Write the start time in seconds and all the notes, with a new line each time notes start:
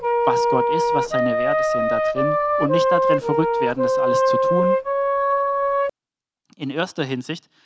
0.00 A#4
1.10 D#5
2.14 D5
2.68 C5
3.19 A#4
3.76 C5
4.82 C#5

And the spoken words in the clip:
was Gott ist, was seine Werte sind da drin und nicht darin verrückt werden, das alles zu tun. In erster Hinsicht,